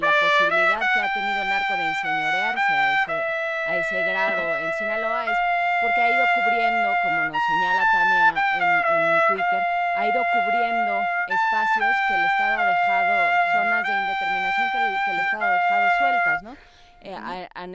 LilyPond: \new Staff \with { instrumentName = "trumpet" } { \time 4/4 \tempo 4 = 117 d''4 e''8 fis''8 g''2 | fis''4 g''4 e''2~ | e''2~ e''16 f''4.~ f''16~ | f''2~ f''16 ais''4 a''8.~ |
a''16 g''8 f''8 e''4 f''4.~ f''16~ | f''2 a''4 g''4~ | g''8 f''2~ f''8 g''4~ | g''2 f''2 | }